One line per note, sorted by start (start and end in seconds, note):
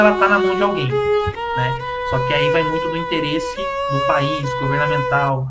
0.00 0.88 F#4
0.89 1.33 G#4
1.35 1.79 A#4
1.79 3.55 B4
3.55 4.43 C#5
4.43 5.30 B4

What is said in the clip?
ela está na mão de alguém, né? Só que aí vai muito do interesse do país, governamental.